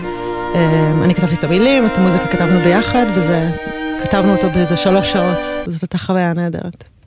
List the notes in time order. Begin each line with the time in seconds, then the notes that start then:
0.00 A#2 D4 F4 A#4
1.14 A#3 A#4 F5
1.71 C4 D#4
2.27 D4 F4
2.84 A#3 D4
3.38 D#4 G5
3.97 C5
4.52 B3 D4 D5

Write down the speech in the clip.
ואני כתבתי את המילים, את המוזיקה כתבנו ביחד, וזה, כתבנו אותו באיזה שלוש שעות, וזאת הייתה חוויה נהדרת.